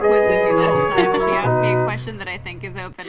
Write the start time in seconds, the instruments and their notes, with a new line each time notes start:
0.00 tuba G#3, trombone G#4, horn B4, trumpet D#5
0.26 tuba F#3
0.47 tuba E3, trumpet C#5
0.73 tuba C#3
0.92 tuba F#3, trombone F#4, horn A#4
1.19 trombone E4
1.43 tuba B2, trombone D#4, horn F#4, trumpet B4